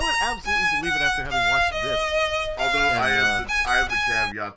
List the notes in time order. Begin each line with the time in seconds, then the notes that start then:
0.00 A#5
0.45 G#5
0.82 F#5
1.30 F5
1.71 D#5
2.58 F5
3.01 F#5
3.48 G#5
3.67 F#5
3.89 G#5